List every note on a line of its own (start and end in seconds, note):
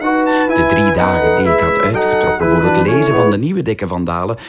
0.00 0.47 D#4
0.00 0.48 F#4
0.00 1.92 B4
0.00 0.24 F#5
0.25 0.49 A5
0.47 0.95 E4
0.47 0.96 E4
0.47 0.97 G#5
0.96 1.20 B3
0.96 1.44 D#4
0.96 1.44 F#5
1.20 1.44 A3
1.44 1.91 G#3
1.44 1.92 E4
1.44 1.92 E5
1.91 2.39 F#3
1.91 2.40 D#4
1.91 2.38 A4
1.91 2.40 F#5
2.38 2.89 E3
2.38 2.63 E4
2.38 2.62 G#4
2.38 2.86 B4
2.63 2.86 D4
2.63 2.87 F#4
2.86 3.09 A3
2.86 3.10 C#4
2.86 3.33 E4
2.86 3.33 C#5
3.09 3.33 G#3
3.09 3.33 B3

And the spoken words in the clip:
De drie dagen die ik had uitgetrokken voor het lezen van de nieuwe dikke vandalen